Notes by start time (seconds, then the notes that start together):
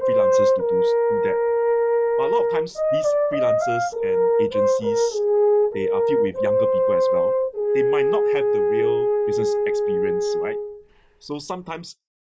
0.00 C5
0.59 A#4
2.75 D#5
3.04 D5
3.32 D#5
3.61 F5
3.92 A#4
4.51 C5
4.82 A#4
5.11 G#4
5.71 A#4
6.34 C5
7.54 G#4